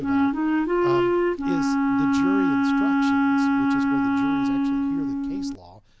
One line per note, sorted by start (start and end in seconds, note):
0.00 0.32 C#4
0.32 0.66 D#4
0.66 1.35 F4
1.37 5.55 C#4